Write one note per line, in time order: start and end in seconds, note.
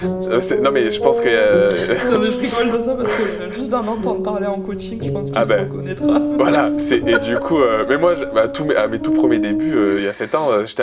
0.01 0.50 F#3
0.50 1.00 G#3
1.00 1.50 A#3
1.52 2.01 F#3
2.01 2.50 B3
2.50 3.00 A#3
3.00 4.00 G#3
4.00 5.00 F#3
5.01 6.00 C#3
6.00 7.00 D4
7.01 9.00 C#4
9.00 10.00 D#4